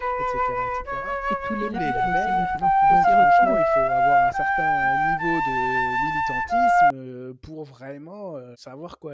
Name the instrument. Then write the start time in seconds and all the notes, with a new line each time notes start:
flute
0.00 B4
0.85 C#5
1.72 F#5
2.61 G5
3.04 F5
3.45 E5
3.88 F5
4.33 G5
5.18 A5
6.49 F5